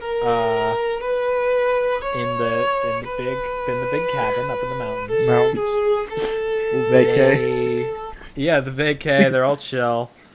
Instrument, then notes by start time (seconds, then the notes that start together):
violin
0.00 A#4
1.00 B4
2.01 C#5
3.04 B4
5.08 A4
5.55 G#4
6.10 A4